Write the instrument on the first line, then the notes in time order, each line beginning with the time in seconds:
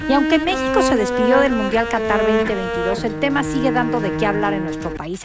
cello
0.00 D#4
0.50 C4
0.96 B3
1.48 C4
1.74 A#3
1.96 A3
2.48 A#3
2.97 D#3